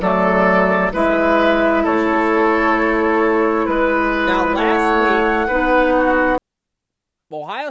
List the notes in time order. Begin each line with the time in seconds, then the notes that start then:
0.00 F#3 A3 A4 D5
0.92 G#3 E4 B4 E5
1.83 A3 A4 C#5
3.66 G#3 B4
4.56 A3 C#5 F#5
5.47 B3 D#4 B4
5.96 F#4